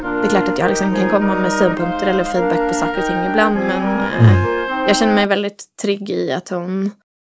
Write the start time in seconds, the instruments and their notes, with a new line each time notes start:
0.00 bassoon A#2, clarinet D4, oboe F4, flute A#4
0.59 bassoon D#3, clarinet D#4, oboe G4
0.90 bassoon F3, oboe G#4
1.19 bassoon G3, oboe A#4, flute D#5
1.76 bassoon G#3, oboe C5, flute F5
2.34 bassoon A#3, clarinet D4, oboe A#4
2.93 bassoon D#3, clarinet D#4, flute G5
3.23 clarinet D4
3.52 bassoon F3, clarinet C4, oboe G#4, flute G#5
3.79 bassoon G3, oboe A#4
4.08 bassoon G#3, clarinet F4, oboe C5
4.42 bassoon A#3
4.66 bassoon C4, clarinet D#4, flute G5